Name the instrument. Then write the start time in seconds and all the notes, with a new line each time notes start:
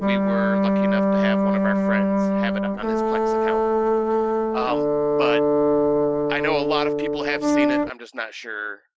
bassoon
0.00 G3
2.81 A3
4.66 D3
7.40 D4